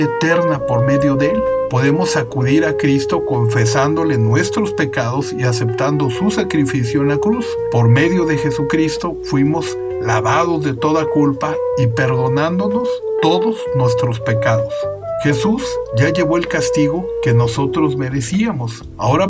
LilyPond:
\new Staff \with { instrumentName = "horn" } { \time 4/4 \tempo 4 = 106 ais'8 c''8 cis''4 c''4 ais'4 | gis'1~ | gis'4 fis'2. | gis'4 ais'2. |
fis'2. ais'4 | b'4 ais'4 b'4 a'4 | b'4 cis''4 d''8 e''8 a'8 b'8 | cis''4 b'4 ais'4 fis'4 | }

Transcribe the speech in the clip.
eterna por medio de Él. Podemos acudir a Cristo confesándole nuestros pecados y aceptando su sacrificio en la cruz. Por medio de Jesucristo fuimos lavados de toda culpa y perdonándonos todos nuestros pecados. Jesús ya llevó el castigo que nosotros merecíamos. Ahora